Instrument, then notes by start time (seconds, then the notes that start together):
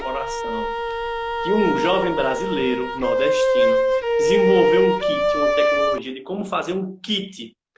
violin
0.00 A#4
3.03 C5
4.01 A#4
5.00 D5